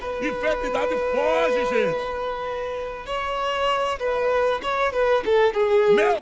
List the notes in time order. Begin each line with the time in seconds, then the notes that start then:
0.00 B4
3.06 C#5
3.99 B4
4.62 C#5
4.92 B4
5.25 A4
5.53 G#4